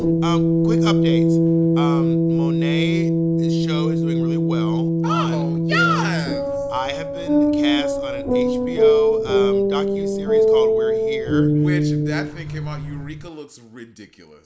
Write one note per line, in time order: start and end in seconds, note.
0.00 6.25 E3
6.26 7.26 C#4
7.26 7.76 D4
7.76 8.26 C#4
8.27 8.75 B3
8.75 9.25 A3
9.27 10.25 G3
10.25 11.25 A3
11.27 12.27 D3